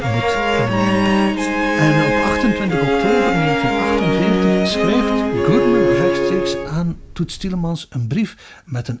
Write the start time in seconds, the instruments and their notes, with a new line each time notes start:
0.00 cello A#3, viola A#4, violin C#5 F5
0.34 cello G#3
0.68 cello G3, viola D#4, violin A#5
1.32 cello G#3, violin C5 G#5
2.69 cello C#4, viola C#4, violin G#4 F5
3.01 cello C4
3.35 cello A#3, violin A#4
3.69 cello G#3
3.99 cello F#3, violin D#5
4.70 cello G#3, viola C4, violin G#4
5.32 cello C#3, viola F4, violin C#5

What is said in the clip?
moet in mijn band. En op 28 oktober 1948 schrijft Goodman rechtstreeks aan Toets Tielemans een brief met een